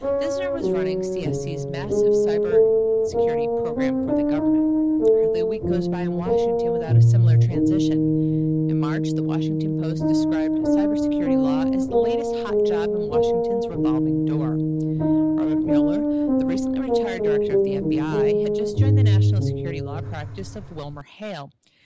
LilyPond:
\new Staff \with { instrumentName = "tuba" } { \time 4/4 \tempo 4 = 96 cis'4 fis4 cis4 gis4 | a4 ais4 c'8 d'8 dis'4 | a4 f4 ais4 ais,4 | dis1 |
dis'4 d'4 c'4 ais4 | gis4 ais4 dis2 | dis'4 d'4 c'4 ais8 gis8 | g8 dis8 gis4 gis,4 cis4 | }